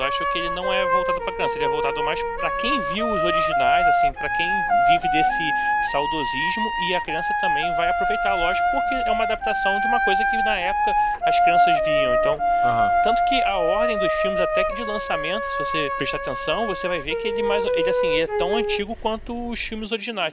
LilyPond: \new Staff \with { instrumentName = "flute" } { \time 4/4 \tempo 4 = 102 cis''4 c''4 ais'2 | cis''4 dis''4 f''4 gis''4 | f''8 fis''8 gis''4 ais''2 | gis''4 f''2. |
g''2 gis''4 f''4 | dis''4 f''2 dis''4~ | dis''4 cis''2.~ | cis''4 ais'4 b'4 gis'4 | }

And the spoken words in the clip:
Eu acho que ele não é voltado pra criança, ele é voltado mais pra quem viu os originais, assim, pra quem vive desse saudosismo e a criança também vai aproveitar, lógico, porque é uma adaptação de uma coisa que na época as crianças viam. Então, Aham. tanto que a ordem dos filmes até que de lançamento, se você prestar atenção, você vai ver que ele mais ele assim, ele é tão antigo quanto os filmes originais,